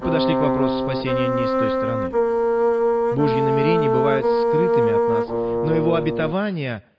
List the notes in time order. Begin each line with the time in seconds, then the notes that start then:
0.00 C3
1.05 C4
2.11 A#3
3.16 A3
4.21 A#3
5.27 A#2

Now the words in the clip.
подошли к вопросу спасения не с той стороны. Божьи намерения бывают скрытыми от нас, но Его обетования